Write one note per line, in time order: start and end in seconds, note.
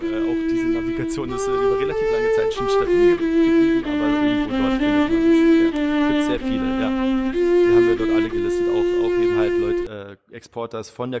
0.01 1.28 E4
1.28 1.90 G4
1.90 2.54 A4
2.56 2.86 G4
2.86 3.18 F4
3.19 3.83 E4
3.84 4.48 D4
4.49 4.79 C4
4.79 5.08 D4
5.08 5.72 E4
5.72 6.36 D4
6.41 7.33 C4
7.33 7.97 F4
7.97 8.29 E4
8.29 9.86 F4